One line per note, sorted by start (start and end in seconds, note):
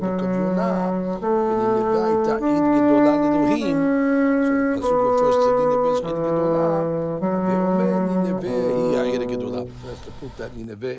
0.00 1.20 F#3
1.20 2.38 A3
2.38 3.58 D4
3.58 4.78 C#4
4.80 6.00 B3
6.02 7.20 E3
7.20 8.40 F#3
8.44 9.64 B2